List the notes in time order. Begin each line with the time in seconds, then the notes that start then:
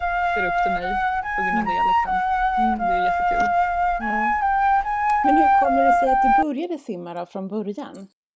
0.00 F5
0.81 F#5
1.22 G#5
1.65 A#5
2.05 F#5
2.78 F5
4.00 G#5
4.41 G5
4.83 G#5
5.24 G5
5.64 F5
6.06 G5